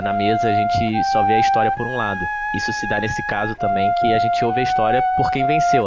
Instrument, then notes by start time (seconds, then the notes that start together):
flute
0.00 F5
0.92 G5
1.75 G#5
3.58 F5
4.47 F#5
5.37 F5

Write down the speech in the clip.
na mesa, a gente só vê a história por um lado. Isso se dá nesse caso também que a gente ouve a história por quem venceu